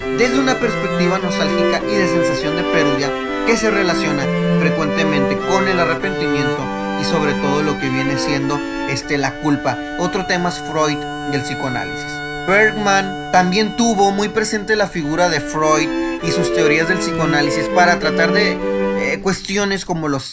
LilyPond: <<
  \new Staff \with { instrumentName = "violin" } { \time 4/4 \tempo 4 = 100 e''2 d''4 c''4 | d''4 e''2 d''4~ | d''4 e''4 fis''4 g''4~ | g''2 a''4 fis''4~ |
fis''1~ | fis''1~ | fis''2 a''4 d''4 | e''4 c''4 d''4 b'4 | }
  \new Staff \with { instrumentName = "violin" } { \time 4/4 g'4 c''4 b'4 g'4~ | g'2 c''2 | b'4 c''8 b'8 a'4 b'4~ | b'4 c''8 ais'8 a'2~ |
a'1~ | a'1~ | a'2. gis'8 a'8 | b'4. a'16 g'16 a'4 g'4 | }
  \new Staff \with { instrumentName = "viola" } { \time 4/4 c'4 g'4. f'8 e'4 | d'4 c'8 d'8 e'4 a'4 | g'2 d'2~ | d'4 e'2 d'4~ |
d'1~ | d'1~ | d'2 e'4 f'4 | e'2 d'2 | }
  \new Staff \with { instrumentName = "cello" } { \time 4/4 c8 d8 e8 f8 g4 c4 | b4 c'8 b8 a8 g8 f4 | g4 c4 d4 g4~ | g4 c'4 cis'4 d'4~ |
d'4 d2.~ | d1~ | d4 d'4 c'4 b8 a8 | gis8 e8 a8 g8 fis4 g4 | }
>>